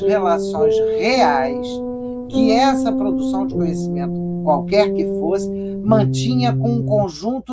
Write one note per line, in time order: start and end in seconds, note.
0.00 0.56 G3
0.56 1.14 A3
1.14 2.32 B3
2.33 3.50 C4
3.53 4.71 F3
4.71 5.87 G3
5.87 7.04 C3